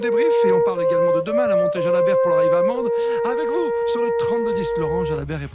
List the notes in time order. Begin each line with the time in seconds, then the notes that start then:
0.00 A#4
0.74 C5
1.26 D5
1.75 C5
2.74 A#4